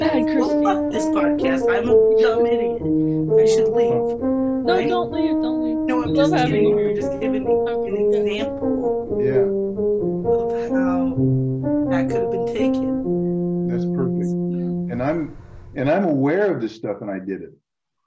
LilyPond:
\new Staff \with { instrumentName = "tuba" } { \time 4/4 \tempo 4 = 129 dis'4 d'4 dis'8 d'8 c'8 ais8 | a4 ais4 dis4 a4 | ais4 c'4 ais4 dis'4~ | dis'4 dis4 gis4 cis'8 c'8 |
ais4 gis4 cis'8 c'8 ais8 gis8 | g4 gis8 f8 ais4 c'4 | c4 d'8 c'8 ais4 c'4 | f1 | }